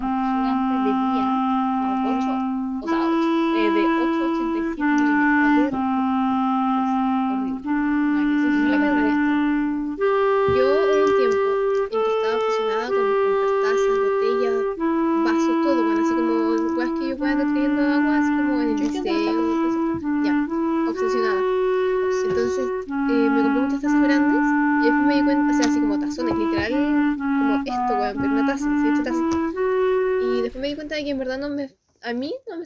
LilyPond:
\new Staff \with { instrumentName = "clarinet" } { \time 4/4 \tempo 4 = 63 c'2. e'4~ | e'4 d'4 c'2 | d'2~ d'8 g'4.~ | g'8 a'4 g'2 e'8~ |
e'2 d'2 | e'4 d'8 e'8 fis'2 | cis'4 d'2~ d'8 e'8 | d'8 cis'8 b8 cis'8 d'8 e'8 fis'4 | }